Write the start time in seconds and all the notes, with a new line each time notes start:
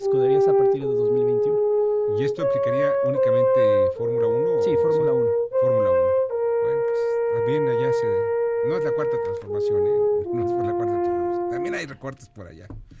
0.00 G4
0.79 G#4
2.37 C#5
3.14 C5
3.95 A#4
5.51 C5
6.29 A#4
9.46 G#4
10.24 F4